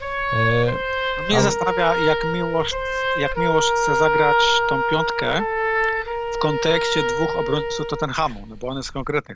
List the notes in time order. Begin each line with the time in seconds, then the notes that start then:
0.00 C#5
0.66 C5
1.35 A#4
2.71 C5
3.35 A#4
5.37 A4
6.06 A#4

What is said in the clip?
E, A mnie A... zastanawia, jak Miłosz, jak Miłosz chce zagrać tą piątkę w kontekście dwóch obrońców Tottenhamu, no bo on jest konkretny.